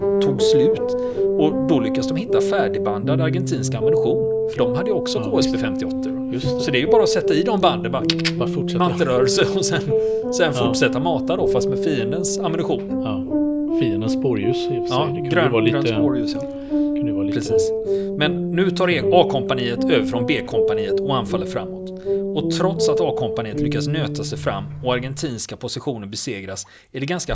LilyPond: \new Staff \with { instrumentName = "tuba" } { \time 4/4 \tempo 4 = 79 g8 a8 b8 g8 c'4 g4 | c4 a4 b4 c'4~ | c'8 b8 a8 g8 f8 e8 f4 | g4 a8 b8 c'4 g4~ |
g4 c'8 d'8 e'8 c'8 f'4~ | f'8 e'8 d'8 cis'8 d'4 a8 g8 | f4 g4 c'8 b8 a8 g8 | fis4 g8 e8 a4 d4 | }